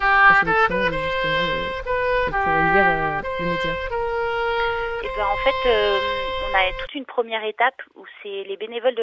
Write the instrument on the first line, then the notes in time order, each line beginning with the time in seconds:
oboe
0.00 G4
0.46 A4
0.70 B4
0.91 C5
1.85 B4
2.31 G4
3.23 C5
3.90 A#4
5.03 C5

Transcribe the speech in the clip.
la sélection et justement le, pour élire le média? Eh ben en fait, on a toute une première étape où c'est les bénévoles de